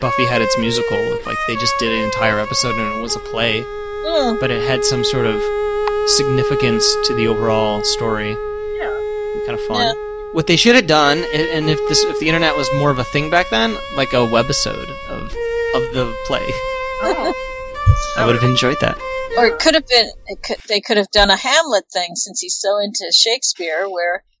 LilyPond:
\new Staff \with { instrumentName = "viola" } { \time 4/4 \tempo 4 = 98 cis''8 c''8 ais'4 dis''8 cis''8 c''4 | cis''4 gis'2.~ | gis'1~ | gis'1~ |
gis'2 ais'4 gis'4 | c''4 cis''2.~ | cis''4 ais'4 c''2~ | c''4 d''2 c''8 ais'8 | }